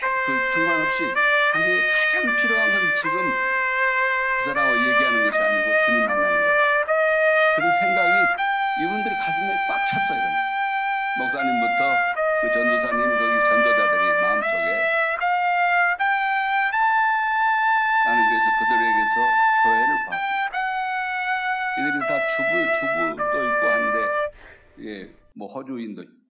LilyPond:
\new Staff \with { instrumentName = "trumpet" } { \time 4/4 \tempo 4 = 79 c''4. d''8 dis''4 d''4 | c''2 d''4 dis''4 | d''4 dis''4 f''4 g''4~ | g''2. f''4 |
dis''4 d''2 e''4 | f''4 g''4 a''2~ | a''2~ a''8 g''8 fis''4~ | fis''4 e''4. d''4. | }